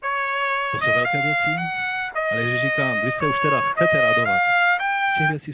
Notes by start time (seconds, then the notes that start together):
0.02 C#5
0.81 D#5
1.04 F5
1.57 F#5
2.14 D#5
3.20 C#5
3.76 D#5
4.25 F5
4.79 G5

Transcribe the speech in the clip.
To jsou velké věci, ale Ježíš říká, když se už teda chcete radovat, z těch věcí